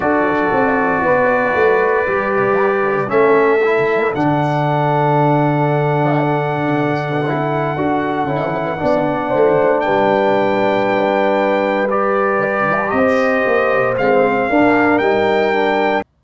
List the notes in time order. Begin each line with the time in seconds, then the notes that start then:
0.00 D4 F#4 A4 D5
0.52 C4
1.01 B3 B4
1.54 A3
2.06 G3 G4
3.07 A3 C#4 A4 E5
3.64 E4
4.14 D3 D4 F#5
7.26 E4
7.76 D4 F#4
8.24 C#4 E4
8.77 B3 D4 D5
9.30 A3 C5
9.80 G3 B4 G5
11.89 G4 D5
12.90 C4 C5 D#5
13.45 A#3
13.97 G#3 C4 F5
14.49 D4 A#4
14.98 G3 D#4 G5
15.52 D4